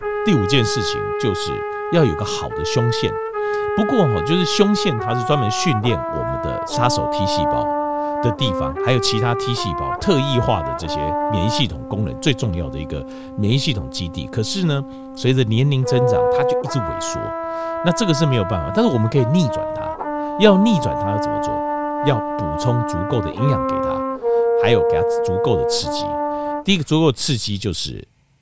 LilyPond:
\new Staff \with { instrumentName = "trombone" } { \time 4/4 \tempo 4 = 72 gis'2. a'4 | gis'2 fis'4 e'4 | d'2 c'8 g'4 f'8 | e'4 d'4 c'2~ |
c'2. b4 | e'2. dis'4 | d'1 | c'4 ais2 d'4 | }